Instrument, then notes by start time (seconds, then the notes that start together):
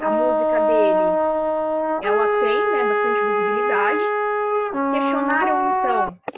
trombone
0.00 D#4
2.03 G#4
4.73 C#4
5.40 F#4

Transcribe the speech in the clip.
a música dele ela tem né, bastante visibilidade. Questionaram então